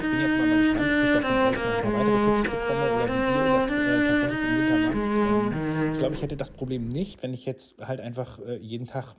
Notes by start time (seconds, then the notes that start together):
0.00 D#4
0.77 D4
1.22 C4
1.55 A#3
1.83 G#3
2.46 A#3
3.07 C4
3.68 D4
4.29 D#4
4.93 G#3
5.51 D#3